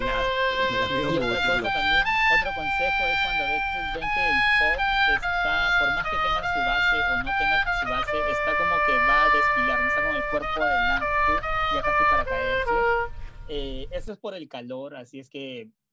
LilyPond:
\new Staff \with { instrumentName = "oboe" } { \time 4/4 \tempo 4 = 147 c''2. f''4 | g''4 a''4 g''2~ | g''4.~ g''16 gis''2 g''16~ | g''8. f''2 dis''4 f''16~ |
f''4.~ f''16 g''4 f''8 dis''8 d''16~ | d''1~ | d''4. dis''8 f''4 d''4 | dis''4 d''4 c''4 ais'4 | }